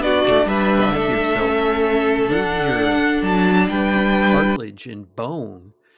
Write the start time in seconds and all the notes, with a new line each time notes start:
0.00 B3 D4 F#4 D5
0.27 A3
0.45 G3 B4 E5
0.92 A3 A4
1.39 C#4
2.28 D4 F#5
3.22 F#3 A5
3.68 G3 B4 G5